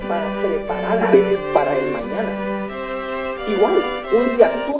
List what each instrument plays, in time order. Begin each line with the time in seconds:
0.00 cello G3, viola G4, violin B4 D5
0.67 cello F#3, violin A4, viola A4
1.01 violin B4
1.33 cello D3, viola G4, violin C5
1.68 viola F#4
1.98 cello G3, viola G4, violin B4
2.67 cello C4, violin C5 E5
3.36 cello B3, violin D5 F5
4.03 cello C4, violin C5 E5
4.38 violin A#4 D5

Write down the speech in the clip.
para prepararte para el mañana. Igual, un día tú